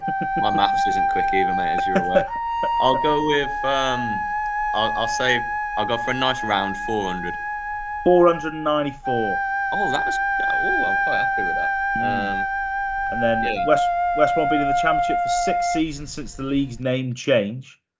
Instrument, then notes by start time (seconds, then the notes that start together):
flute
0.00 G5
2.26 A#5
3.37 G#5
9.03 G5
13.55 F5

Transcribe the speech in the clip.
My maths isn't quick either, mate, as you're aware. I'll go with um I'll I'll say I'll go for a nice round 400. 494. Oh, that was oh, I'm quite happy with that. Mm. Um And then Yeah. West West Brom been in the championship for six seasons since the league's name change